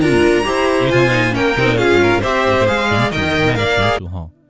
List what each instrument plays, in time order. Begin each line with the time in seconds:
0.00 cello D4, viola F4, violin A#4 A#5
0.43 cello E4, viola G4, violin C5
0.89 viola F4, cello F4, violin G#5
1.10 viola D#4
1.30 cello A#3, viola C#4, violin A#4 G5
1.56 cello C4, viola D#4
1.75 cello C#4, viola F4, violin G#4 F5
2.01 violin A#4
2.20 cello C4, viola G4, violin C5 E5
2.66 cello G#3, viola G#4, violin F5
2.89 violin D5
3.11 cello D#3, viola A#4, violin D#5 G5
3.55 cello A#3, violin D5 F5
3.80 viola G#4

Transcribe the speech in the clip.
嗯嗯。因为他们除了我们有个有个群组那的群组哈，